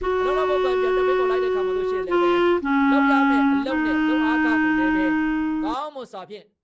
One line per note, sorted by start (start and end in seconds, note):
0.01 2.08 F#4
2.08 2.60 F4
2.61 3.65 C#4
3.66 5.74 D#4